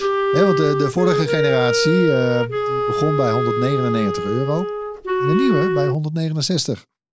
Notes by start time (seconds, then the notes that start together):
0.00 G4
0.94 G#4
1.25 A#4
2.49 G#4
5.04 F#4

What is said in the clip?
Hè, want de, de vorige generatie eh, die begon bij 199 euro. En de nieuwe bij 169.